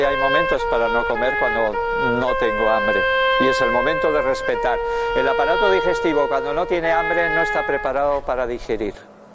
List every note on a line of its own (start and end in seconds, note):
0.00 0.57 C5
0.57 1.13 A#4
1.13 1.70 G#4
1.72 2.26 A#4
2.26 4.52 C5
4.52 6.79 A#4
6.81 7.95 G#4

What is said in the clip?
y hay momentos para no comer cuando no tengo hambre. Y es el momento de respetar. El aparato digestivo, cuando no tiene hambre, no está preparado para digerir.